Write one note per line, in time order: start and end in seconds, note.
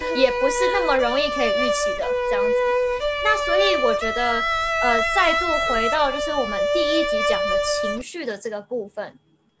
0.00 0.99 B4
0.99 1.99 D5
2.01 3.00 B4
3.00 4.00 D5
4.00 5.97 E5
5.97 7.97 D5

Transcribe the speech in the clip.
也不是那么容易可以预期的这样子。那所以我觉得，呃，再度回到就是我们第一集讲的情绪的这个部分，